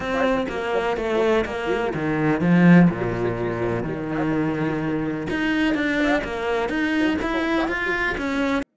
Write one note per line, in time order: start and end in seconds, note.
0.00 0.47 C4
0.48 0.96 A#3
0.96 1.44 A3
1.45 1.93 A#3
1.94 2.40 D#3
2.40 2.88 F3
2.90 3.83 A#2
3.83 5.27 D#3
5.30 5.74 D#4
5.74 6.22 D4
6.24 6.69 A#3
6.69 7.17 D#4
7.21 7.68 E4
7.68 8.16 F4
8.17 8.63 C#4